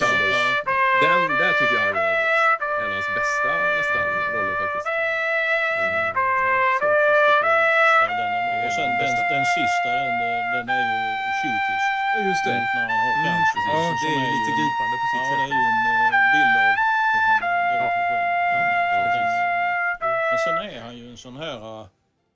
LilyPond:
\new Staff \with { instrumentName = "trumpet" } { \time 4/4 \tempo 4 = 93 d''4 c''4 d''4 e''4 | d''2.~ d''8 e''8~ | e''4. c''4 d''4 e''8~ | e''8 f''2.~ f''8~ |
f''8 g''2.~ g''8 | a''4 ais''2. | a''4 g''4 a''4 f''4~ | f''2. e''4 | }